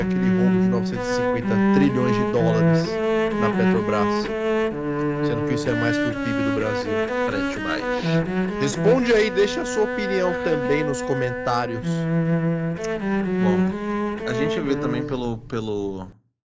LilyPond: \new Staff \with { instrumentName = "cello" } { \time 4/4 \tempo 4 = 127 fis2 b4 g4 | gis4 e4 a4 gis8 fis8 | gis4 a4 d2 | d'4 cis'4 b8 a8 b8 cis'8 |
dis'8 b8 e8 fis8 gis8 e8 b4~ | b1~ | b4 e2 a8 g8 | fis4 gis4 a4 d4 | }